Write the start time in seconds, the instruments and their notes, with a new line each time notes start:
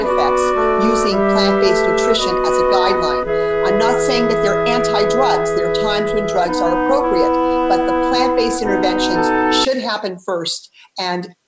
0.00 bassoon B3, clarinet F#4, oboe B4, flute D5
0.55 bassoon A3
1.10 bassoon G3, clarinet G4, flute E5
1.62 bassoon A3
2.17 bassoon B3, clarinet F#4, flute D#5
3.23 bassoon E3, clarinet G#4, flute E5
6.43 bassoon B3, clarinet D#4, flute F#5
7.00 clarinet E4
8.60 bassoon B2, clarinet D#4
9.14 oboe A4